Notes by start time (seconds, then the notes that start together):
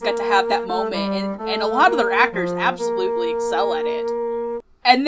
0.00 A#3
0.67 A3
0.92 G3
1.37 A3
1.85 A#3
2.32 F3
2.77 A#3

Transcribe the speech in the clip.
get to have that moment and, and a lot of their actors absolutely excel at it and